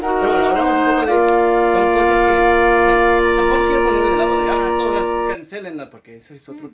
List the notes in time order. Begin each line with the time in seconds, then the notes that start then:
0.00 D#4 F#4 A#4 F#5
0.54 D#4 C5
1.06 A#3 F4 D5 F5
3.22 A#5